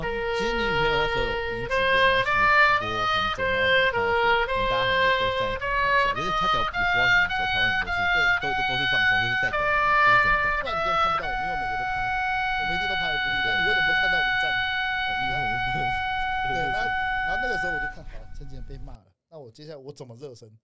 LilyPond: \new Staff \with { instrumentName = "oboe" } { \time 4/4 \tempo 4 = 107 ais'2. c''4 | d''4 dis''4 c''4 ais'4 | c''2 cis''4 dis''4 | f''4 fis''4 f''4 fis''4~ |
fis''4 d''2 e''4 | fis''1~ | fis''1~ | fis''1 | }